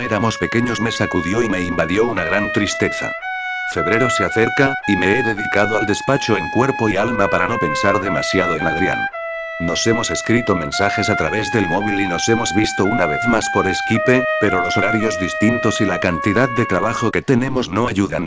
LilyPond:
\new Staff \with { instrumentName = "trumpet" } { \time 4/4 \tempo 4 = 112 cis''1 | dis''4 e''4 fis''4 e''4 | fis''4 gis''4 fis''4 gis''4~ | gis''4 b'4 c''4 e''4 |
g''4 e''2. | f''4 gis''4 g''2 | f''4 g''4 dis''4 f''4 | dis''2 cis''2 | }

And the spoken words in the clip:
éramos pequeños me sacudió y me invadió una gran tristeza. Febrero se acerca, y me he dedicado al despacho en cuerpo y alma para no pensar demasiado en Adrián. Nos hemos escrito mensajes a través del móvil y nos hemos visto una vez más por Skype, pero los horarios distintos y la cantidad de trabajo que tenemos no ayudan